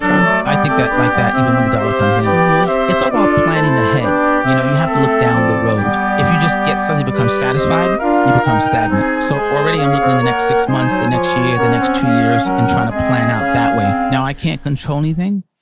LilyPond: <<
  \new Staff \with { instrumentName = "flute" } { \time 4/4 \tempo 4 = 135 d''2. e''4~ | e''8 f''8 g''4 e''4 d''4 | c''4 d''4 e''2 | d''1~ |
d''4 dis''4 f''4 g''4 | gis''2 f''4 fis''4 | gis''2 fis''4 f''4 | fis''4 dis''4 f''2 | }
  \new Staff \with { instrumentName = "oboe" } { \time 4/4 a'4 g'2. | c''4 d''4 c''4 a'4~ | a'4 g'2 a'4~ | a'4 g'2. |
b'4 c''4 ais'2 | gis'4 c''4 cis''2 | c''4 cis''2 gis'4 | ais'4 gis'2. | }
  \new Staff \with { instrumentName = "clarinet" } { \time 4/4 d'8 a8 b8 c'8 d'8 b8 c'4 | g'2. f'4 | e'4 d'4 c'2~ | c'4 b2. |
g'2 f'4 dis'4~ | dis'4 gis'2 ais'4 | dis'4 f'4 cis'2~ | cis'4 c'4 cis'4 c'4 | }
  \new Staff \with { instrumentName = "bassoon" } { \time 4/4 fis4 g8 a8 b8 g8 c'4~ | c'4 b4 c'4 d'4 | a4 b4 c'4 a4 | f4 g2.~ |
g4 c'4 d'4 dis'4 | c'4 gis4 cis'8 c'8 ais4 | gis8 fis8 f4 ais8 c'8 cis'4 | fis4 gis4 cis2 | }
>>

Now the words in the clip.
from? I think that like that, even when the dollar comes in, hmm it's all about planning ahead. You know, you have to look down the road. If you just get something become satisfied, you become stagnant. So already I'm looking in the next six months, the next year, the next two years, and trying to plan out that way. Now I can't control anything,